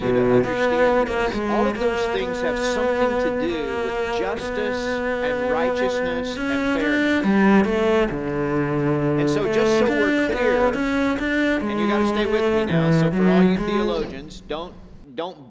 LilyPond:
\new Staff \with { instrumentName = "cello" } { \time 4/4 \tempo 4 = 137 b,4 b4. ais8 gis4 | ais4 b2. | ais2 b2~ | b2~ b8 cis'4 d'8~ |
d'8 g4 a4 d4.~ | d4. a4 d'4 b8~ | b8 cis'4 d'4 gis4. | a4 e4 fis4 gis4 | }